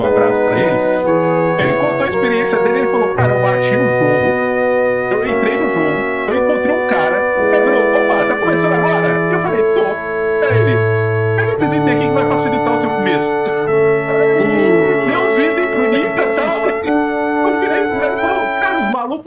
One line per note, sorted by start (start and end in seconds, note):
0.00 0.53 G#3
0.00 2.10 B3
0.00 1.04 D#4
0.00 1.06 B4
0.54 1.04 F#3
1.04 1.57 E3
1.04 1.57 G#4
1.04 3.16 C#5
1.58 2.10 C#3
1.58 2.09 E4
2.09 3.15 F#3
2.09 3.16 A#3
2.09 7.35 F#4
3.16 4.20 B2
3.16 5.25 B3
3.16 5.26 D#5
4.20 5.25 B3
5.25 6.30 A#3
5.25 6.30 C#4
5.25 6.30 E5
6.30 7.35 B3
6.30 8.41 B3
6.30 9.46 D5
7.37 8.41 G#3
7.37 8.39 E4
8.39 9.46 E3
8.39 11.58 E4
8.39 9.44 G#4
9.46 10.49 A3
9.46 18.93 A4
9.46 11.57 C#5
10.49 11.54 A2
11.58 13.66 D3
11.58 13.68 D4
11.58 13.67 F#5
13.66 16.82 A3
13.66 16.83 C#4
13.66 16.83 E5
16.83 17.89 D4
16.83 18.16 F#5
17.90 18.93 C#4
17.90 18.93 E4
18.16 18.93 G5